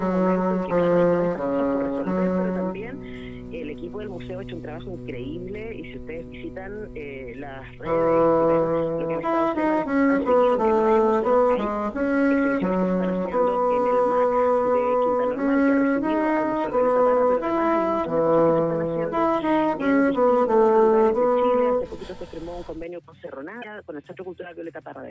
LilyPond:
\new Staff \with { instrumentName = "bassoon" } { \time 4/4 \tempo 4 = 88 fis4 f4 cis4 fis4 | b,1~ | b,2.~ b,8 e8~ | e4. e'8 dis'8 cis'8 b8 a8~ |
a8 b8 gis8 cis'4 fis4 b8~ | b2~ b8 cis'4 dis'8~ | dis'8 b4 e'4 e4. | e'8 dis'8 cis'8 b8 a4 b4 | }